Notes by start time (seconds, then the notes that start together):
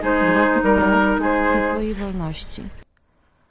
0.00 G#3 D#4 G#4 C5
0.62 G3 A#4
1.18 G#3 G#4 C5